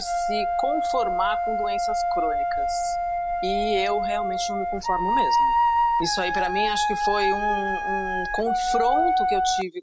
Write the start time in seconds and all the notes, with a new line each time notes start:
0.00 F5
4.83 A#5
6.02 G#5
8.44 F#5